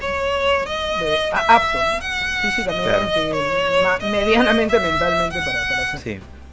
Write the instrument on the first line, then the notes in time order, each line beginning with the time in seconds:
violin
0.00 C#5
0.65 D#5
1.35 E5
2.00 F#5
2.68 D#5
3.32 C#5
4.00 D#5
4.68 E5
5.30 F#5